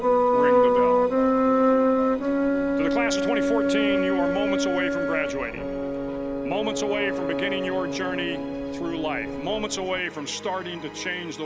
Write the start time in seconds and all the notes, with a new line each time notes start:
0.00 B3
1.09 C4
2.19 C#4
5.55 C#3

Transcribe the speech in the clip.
ring the bell. To the class of 2014, you are moments away from graduating, moments away from beginning your journey through life, moments away from starting to change the